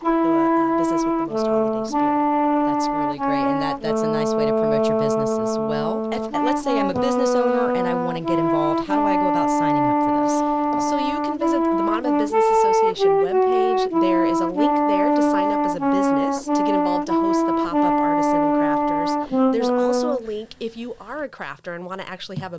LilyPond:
\new Staff \with { instrumentName = "saxophone" } { \time 4/4 \tempo 4 = 95 e'2 a4 d'4~ | d'4 cis'4 a2~ | a2 d'8 cis'8 b4~ | b4 e'4 d'2~ |
d'2 e'4 d'8 a'8~ | a'8 g'8 fis'4 e'4 d'4~ | d'4 cis'4 d'4 e'4 | d'2~ d'8 c'8 b4 | }